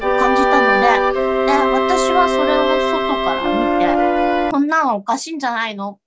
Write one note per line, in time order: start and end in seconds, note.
0.00 1.13 B3
0.00 3.39 G4
0.00 1.13 D5
0.00 1.14 G5
1.13 3.40 C4
1.13 3.97 C5
1.13 3.41 E5
3.39 4.51 D4
3.39 4.51 F4
3.39 4.51 F5
3.97 4.51 B4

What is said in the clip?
感じたので、で、私はそれを外から見て、こんなのおかしいんじゃないの？